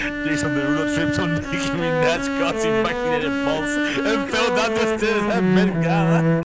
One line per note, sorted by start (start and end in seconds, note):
0.00 1.43 D4
1.44 1.78 C#4
1.78 2.14 B3
2.16 2.51 C#4
2.51 2.86 A3
2.86 3.21 B3
3.21 3.57 C#4
3.57 3.93 D4
3.93 4.28 C#4
4.30 4.64 B3
4.64 4.99 A3
5.00 5.32 G#3
5.32 5.68 F#3
5.73 6.43 E3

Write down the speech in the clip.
Jason Derulo trips on Nicki Minaj causing vaccinated balls and fell down the stairs at Met Gala.